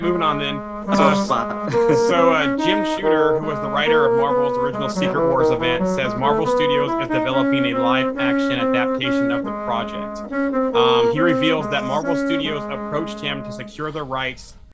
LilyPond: \new Staff \with { instrumentName = "bassoon" } { \time 4/4 \tempo 4 = 140 gis2 g4 gis4 | ais4 c'8 cis'8 dis'4 dis4 | gis4 ais4 b4 gis8 fis8 | e8 dis8 e8 fis8 gis8 a8 b4 |
e'8 dis'8 cis'4 c'4 cis'4 | c'4 cis'4 gis2 | cis'8 c'8 ais4 c'4 gis4 | cis'4 gis2. | }